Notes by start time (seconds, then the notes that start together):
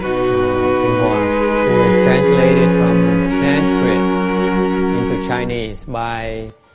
0.00 B2 D#4 F#4 B4
1.10 G#3 G#4
1.68 F#3
2.21 F3 C#4
3.29 F#3 F#4 A#4